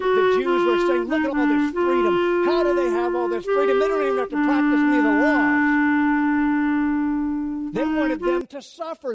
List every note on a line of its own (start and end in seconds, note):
0.00 0.43 F#4
0.43 1.07 F4
1.07 1.28 D#4
1.29 1.72 D4
1.72 3.44 F4
3.44 4.29 G4
4.29 7.73 D4
7.73 8.16 D#4
8.19 8.41 F4